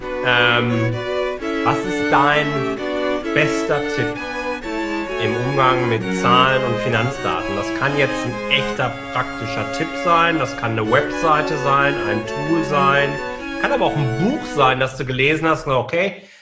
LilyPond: <<
  \new Staff \with { instrumentName = "violin" } { \time 4/4 \tempo 4 = 130 b'4. cis''8 d''4 e''4 | fis''4 e''4 d''4 e''4 | fis''4 gis''4 a''4 gis''4~ | gis''4 fis''4 dis''4 f''8 fis''8 |
gis''2~ gis''8 fis''8 f''4~ | f''2.~ f''8 fis''8 | gis''8 a''4 gis''4 a''4 gis''8 | a''4 gis''4 fis''2 | }
  \new Staff \with { instrumentName = "violin" } { \time 4/4 fis'2 b'4 a'4~ | a'4. g'8 fis'4 a'4~ | a'4 b'4 cis''2~ | cis''8 b'8 ais'4 c''4 cis''4~ |
cis''4 dis''4 c''4 cis''4~ | cis''2.~ cis''8 a'8 | b'8 cis''2.~ cis''8~ | cis''2. b'8 a'8 | }
  \new Staff \with { instrumentName = "viola" } { \time 4/4 d'4. e'8 fis'4 e'4 | d'4 cis'4 d'4 e'4 | d'2 e'4 fis'4 | f'4 cis'4 gis'4. fis'8 |
e'4 dis'4 gis'2~ | gis'2.~ gis'8 fis'8~ | fis'4. f'4 fis'4.~ | fis'4 e'2 dis'4 | }
  \new Staff \with { instrumentName = "cello" } { \time 4/4 b2. cis'4 | d'4 a4 b4 cis'4 | d'4 b4 a8 gis8 a8 b8 | cis'4 fis4 gis4 cis'8 dis'8 |
e'4 c'4 gis4 cis'4~ | cis'2.~ cis'8 d'8~ | d'8 cis'8 b8 cis'8 b8 a8 gis8 fis8 | a8 b8 cis'8 b8 a4 b4 | }
>>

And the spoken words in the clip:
Ähm, was ist dein bester Tipp im Umgang mit Zahlen und Finanzdaten. Das kann jetzt ein echter praktischer Tipp sein, das kann eine Webseite sein, ein Tool sein, kann aber auch ein Buch sein, das du gelesen hast okay,